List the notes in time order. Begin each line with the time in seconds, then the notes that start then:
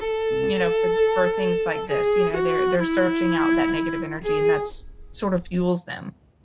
0.00 A4
1.87 G#4
2.34 F#4
2.78 E4
4.23 G#4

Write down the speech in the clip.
Mhm. you know for, for things like this. You know they're they're searching out that negative energy and that's sort of fuels them.